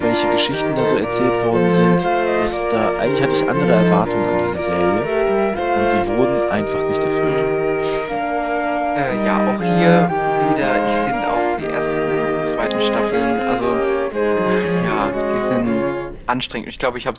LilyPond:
<<
  \new Staff \with { instrumentName = "flute" } { \time 4/4 \tempo 4 = 119 ais'4. c''8 d''4 c''4 | f''8 dis''8 d''4 c''2 | ais'4 d''4 e''4 f''4 | d''4 dis''2. |
f''2 dis''4 f''4 | g''4 f''2 dis''4~ | dis''2 f''4 dis''8 cis''8 | c''4 cis''4 dis''4 cis''4 | }
  \new Staff \with { instrumentName = "violin" } { \time 4/4 f'4 g'8 a'8 ais'4 a'4 | c''4 ais'2 a'4 | f'4 ais'2 c''4 | ais'1~ |
ais'2. gis'4 | g'4 c''4 ais'8 f'8 g'4~ | g'4 gis'2 g'4 | gis'4. fis'16 f'16 fis'4 f'4 | }
  \new Staff \with { instrumentName = "horn" } { \time 4/4 d'4 dis'4 f'2~ | f'2 g'4 f'8 dis'8 | d'4 f'4 g'4 f'4~ | f'4 g'2. |
d'2 dis'4 d'4 | dis'2 d'4 ais4~ | ais4 c'4 cis'8 c'8 cis'4 | dis'4 gis8 cis'4 c'8 cis'4 | }
  \new Staff \with { instrumentName = "cello" } { \time 4/4 ais4 dis4 ais,4 f4 | a4 ais4 dis4 f4 | ais,4 ais4 a8 g8 a4 | ais4 dis2. |
ais2 g4 f4 | dis4 gis4 ais4 dis4~ | dis4 gis4 cis'8 c'8 ais4 | gis8 fis8 f8 dis16 cis16 gis4 cis4 | }
>>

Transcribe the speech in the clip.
welche Geschichten da so erzählt worden sind, dass da eigentlich hatte ich andere Erwartungen an diese Serie und die wurden einfach nicht erfüllt. Mhm. Äh, ja, auch hier wieder, ich finde auch die ersten und zweiten Staffeln, also ja, die sind anstrengend. Ich glaube, ich habe